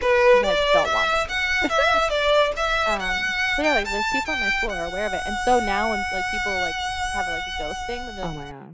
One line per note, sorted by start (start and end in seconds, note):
0.01 0.43 B4
0.43 0.84 D5
0.84 1.27 E5
1.29 1.69 F#5
1.69 2.09 E5
2.09 2.52 D5
2.56 2.98 E5
2.99 3.63 F#5
3.63 3.84 G5
3.84 4.25 A5
4.25 4.68 G5
4.69 8.51 F#5